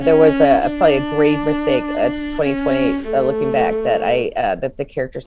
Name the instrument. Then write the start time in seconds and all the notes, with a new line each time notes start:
viola
0.00 C#4
0.62 D4
2.42 C#4
3.04 A3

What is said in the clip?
there was a, a, probably a grave mistake, uh, 2020, uh, looking back, that I uh, that the character's